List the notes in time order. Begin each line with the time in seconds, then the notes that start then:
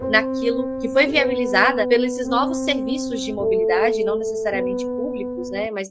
0.00 C4
1.14 B3
2.24 C4
3.39 A3
4.52 B3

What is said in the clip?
naquilo que foi viabilizada pelos esses novos serviços de mobilidade, não necessariamente públicos, né, mas